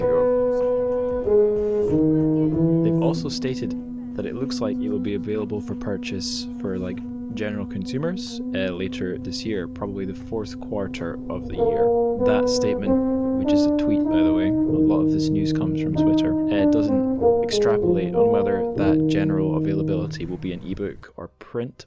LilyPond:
\new Staff \with { instrumentName = "tuba" } { \time 4/4 \tempo 4 = 96 b2 gis4 dis4 | e4 b2.~ | b1~ | b1~ |
b2~ b8 ais4 b8~ | b8 c'4 d'4 dis'4 dis8~ | dis4. dis'4 d'8 c'8 ais8 | gis8 f8 ais4 dis2 | }